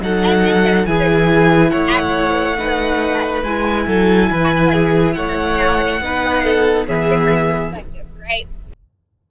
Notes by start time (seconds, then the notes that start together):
0.00 F#3 D#4 A4 F#5
0.86 E3 E4 G#4 G#5
1.70 A3 C#5 F#5
2.57 D#4 B4
3.43 G#3 E4 G#5
3.86 F#3 A4
4.30 E3 B4
4.72 G#4
5.13 A3 C#5 F#5
6.01 B3 D#4 B4
6.43 A4
6.86 E3 B3 G#4 E5